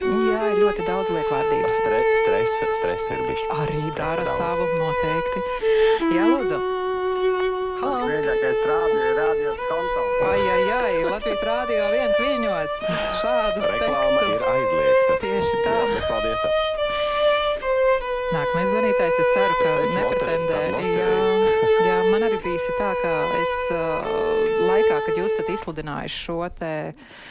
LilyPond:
\new Staff \with { instrumentName = "violin" } { \time 4/4 \tempo 4 = 75 fis'8 gis'8 a'2.~ | a'4 b'2 a'8 e'8 | fis'2 a'2 | b'2 d''2 |
dis''4 d''4 c''4 ais'4 | dis''4 d''4 c''8 b'4.~ | b'2 a'2 | b'2 a'2 | }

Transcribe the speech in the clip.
jā, ir ļoti daudz liekvārdības. Stre, stresa, stresa ir bišķi. Arī dara savu noteikti. Jā, lūdzu. Halo! Mīļākais rādio ir rādījums konto. Ai, ai, ai, Latvijas rādio viens viļņos. Šādus Reklāma tekstus. ir aizliegta. Tieši tā. Jā, bet paldies tev. Nākamais zvanītājs, es ceru, ka Es nepretendē. loterija, tāda Jā, jā, man arī bija tā, ka es uh, laikā, kad jūs esat izsludinājuši šo te